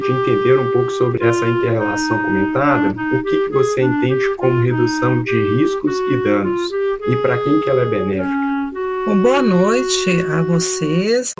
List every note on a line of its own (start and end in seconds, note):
0.00 1.17 G4
1.18 1.76 F4
1.76 2.62 D#4
2.62 2.92 D4
2.94 3.23 D#4
3.23 3.50 G4
3.50 3.78 G#4
3.78 4.07 D4
4.07 4.36 G4
4.38 4.67 F4
4.67 5.24 D#4
5.24 5.83 G4
5.83 6.40 F#4
6.40 6.69 F4
6.69 6.98 G4
6.99 8.14 G#4
8.14 8.72 C#4
8.72 11.05 F#4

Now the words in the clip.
de entender um pouco sobre essa interrelação comentada, o que, que você entende como redução de riscos e danos e para quem que ela é benéfica. Bom, boa noite a vocês,